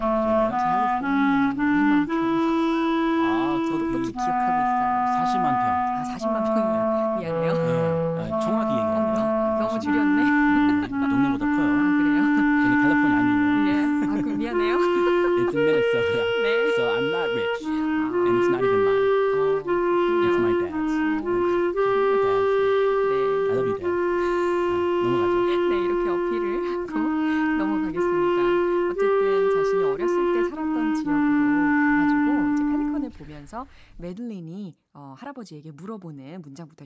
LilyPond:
\new Staff \with { instrumentName = "clarinet" } { \time 4/4 \tempo 4 = 58 a8 b8 cis'8 d'8 e'2 | b2 a4 e4 | a4. d'4 cis'8 d'4~ | d'2 f'4 ais'4~ |
ais'4 dis'8 f'8 g'4 f'4 | dis'8 f'8 g'2 f'4~ | f'2 dis'4 f'4 | g'4 f'8 dis'8 d'2 | }